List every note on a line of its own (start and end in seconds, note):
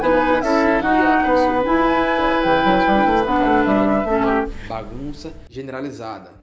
0.00 0.42 B3
0.00 0.42 D#4
0.00 0.42 B4
0.00 0.41 G#5
0.41 0.81 C#4
0.41 0.83 E4
0.41 0.83 A4
0.41 0.81 E5
0.81 1.22 D#4
0.81 1.63 D#4
0.81 1.23 F#4
0.81 1.62 F#5
1.23 1.65 B3
1.23 4.07 B4
1.63 3.25 E4
1.63 2.44 E4
1.63 2.43 G#5
2.43 2.64 E3
2.43 3.24 G5
2.64 2.84 F#3
2.86 3.05 G3
3.05 3.26 A3
3.25 3.44 B3
3.25 4.06 D4
3.25 3.64 F#5
3.44 3.64 A3
3.64 4.04 G3
3.64 4.45 E5
4.04 4.44 A3
4.04 4.47 C#4
4.10 4.25 A4
4.25 4.45 G4